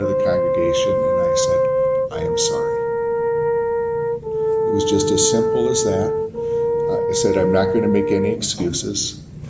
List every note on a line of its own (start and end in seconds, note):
0.00 2.11 C5
2.11 4.22 A#4
4.22 6.33 A4
6.34 8.41 A#4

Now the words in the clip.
of the congregation and I said, I am sorry. It was just as simple as that. I said, I'm not going to make any excuses.